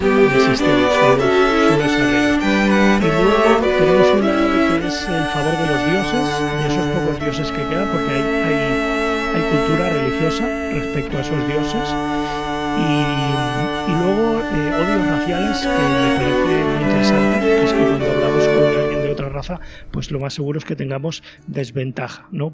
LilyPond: <<
  \new Staff \with { instrumentName = "violin" } { \time 4/4 \tempo 4 = 100 g'4 d''4 e''4 fis''4 | g''8 fis''8 e''4 d''4 e''4 | fis''1 | e''1~ |
e''2~ e''8 fis''4.~ | fis''1~ | fis''8 e''8 fis''2. | e''2 d''2 | }
  \new Staff \with { instrumentName = "violin" } { \time 4/4 g'4 fis'8 b'8 a'2 | b'4 cis''4 b'4 a'4~ | a'1~ | a'1~ |
a'1~ | a'1~ | a'2 cis''4 fis'4 | b'4 a'8 g'8 fis'2 | }
  \new Staff \with { instrumentName = "viola" } { \time 4/4 b8 c'8 d'8 g'8 fis'8 e'8 d'4~ | d'4 a'8 g'8 fis'4 e'4 | d'1 | cis'1~ |
cis'2~ cis'8 d'4.~ | d'1~ | d'2 cis'4 d'4~ | d'4 cis'4 a2 | }
  \new Staff \with { instrumentName = "cello" } { \time 4/4 g8 a8 b4 cis'4 d'4 | g4 a4 b4 cis'4 | d'2 d2 | a1~ |
a2~ a8 d4.~ | d1 | d'4. cis'8 b8 ais8 b8 a8 | g4 a4 d2 | }
>>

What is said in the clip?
del sistema, solo, solo esa regla. Y luego tenemos una que es el favor de los dioses, de esos pocos dioses que quedan, porque hay, hay, hay cultura religiosa respecto a esos dioses. Y, luego eh, odios raciales que me parece muy interesante, que es que cuando hablamos con alguien de otra raza, pues lo más seguro es que tengamos desventaja, ¿no?